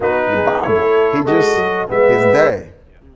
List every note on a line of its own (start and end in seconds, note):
0.00 0.63 B3
0.00 0.64 D#4
0.00 0.32 F#4
0.00 0.61 B4
0.33 0.64 G#4
0.61 1.25 A3
0.61 1.25 E4
0.61 1.92 A4
0.61 1.25 C#5
1.25 1.55 G#3
1.25 1.88 F#4
1.25 1.89 D#5
1.55 1.86 F#3
1.88 2.50 G#3
1.88 2.50 B3
1.88 2.50 B4
1.88 2.50 E5